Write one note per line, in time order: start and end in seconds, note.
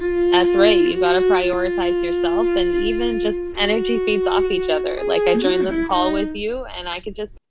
0.00 0.94 F4
0.94 1.40 F#4
1.40 3.53 F4
3.55 4.97 F#4
4.97 5.41 G#4
5.41 5.64 F#4
5.69 5.89 E4
5.89 6.37 D#4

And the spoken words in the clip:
That's right. You got to prioritize yourself and even just energy feeds off each other. Like I joined mm. this call with you and I could just